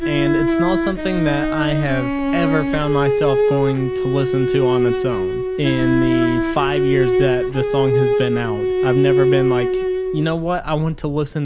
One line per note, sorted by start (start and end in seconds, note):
0.00 0.94 E4
0.96 1.86 D#4
1.86 2.80 C#4
2.81 3.75 G#4
3.76 5.62 F#4
5.62 6.56 E4
6.56 7.50 F#4
7.53 8.43 G#4
8.43 10.30 F#4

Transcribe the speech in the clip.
and it's not something that I have ever found myself going to listen to on its own. In the five years that the song has been out, I've never been like, you know what, I want to listen